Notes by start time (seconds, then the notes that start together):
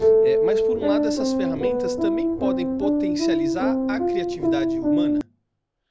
0.00 A3
0.81 D4
1.16 C4
1.60 B3
1.97 E4
2.40 C4
2.79 D4
3.18 E4
3.59 C4
3.99 F4
4.42 E4
4.82 D4